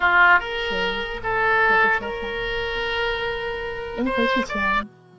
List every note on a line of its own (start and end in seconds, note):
0.00 0.39 F4
0.39 1.21 A#4
1.23 2.01 A4
2.01 4.03 A#4
4.05 4.45 C5
4.48 4.83 D5